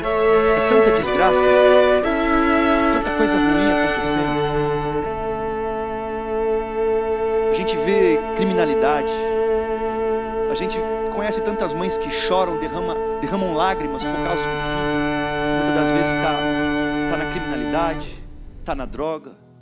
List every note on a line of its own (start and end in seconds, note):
0.00 1.00 A3
0.00 1.02 A4
0.00 1.02 C#5
0.00 1.03 E5
1.02 2.03 B3
1.02 2.02 F#4
1.02 2.02 B4
1.02 2.03 D5
2.03 3.02 C#4
2.03 3.03 E4
2.03 18.03 A4
2.03 3.03 E5
3.02 4.02 D4
3.02 5.02 D4
3.02 5.03 F#5
4.03 5.03 D3
5.02 14.02 A3
5.02 14.01 C#4
5.02 13.99 E5
13.99 18.02 D3
13.99 18.01 D4
13.99 17.99 F#5